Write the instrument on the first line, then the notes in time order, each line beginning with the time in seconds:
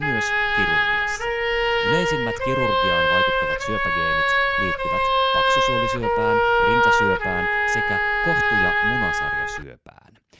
oboe
0.00 G#4
1.19 A#4
2.39 C5
3.59 C#5
4.77 C5
6.02 A#4
7.19 G#4